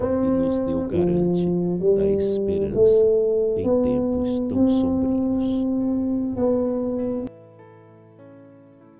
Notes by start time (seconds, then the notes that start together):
0.00 C4
0.93 F3
1.79 G3
2.74 A3
3.63 B3
4.54 C4
6.36 B3